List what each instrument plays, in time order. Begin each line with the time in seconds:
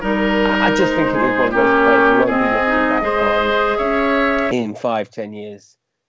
0.00 bassoon G3, clarinet D#4, oboe A#4
0.07 flute A#4
0.77 bassoon G#3, flute C5
1.13 oboe G#4
1.51 bassoon A#3, clarinet C#4, oboe G4, flute C#5
2.26 bassoon C4, clarinet C4, oboe G#4, flute D#5
2.66 clarinet D#4
3.00 bassoon G#3, clarinet G#4, oboe C5
3.78 bassoon C#4, oboe C#5, flute E5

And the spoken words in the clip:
I, I just think it was one of those affairs you won't be looking back on in five, ten years,